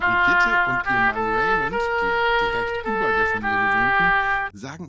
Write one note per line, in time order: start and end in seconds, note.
0.00 0.84 F4
0.84 1.13 G4
1.14 1.71 A4
1.71 2.84 A#4
2.84 3.40 A4
3.42 4.51 G4